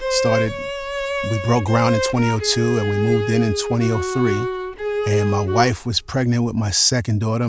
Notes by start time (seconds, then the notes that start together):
0.00 C5
0.47 C#5
1.67 C5
2.15 A#4
2.39 G#4
3.79 F#4
4.78 G#4
5.46 F#4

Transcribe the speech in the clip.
Started, we broke ground in 2002, and we moved in in 2003. And my wife was pregnant with my second daughter.